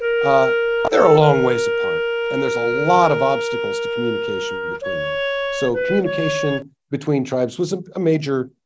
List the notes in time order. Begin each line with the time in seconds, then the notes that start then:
0.00 A#4
0.90 A4
1.20 A#4
4.81 C#5
5.72 B4
6.03 C#5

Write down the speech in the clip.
uh, they're a long ways apart. And there's a lot of obstacles to communication between them. So communication between tribes was a, major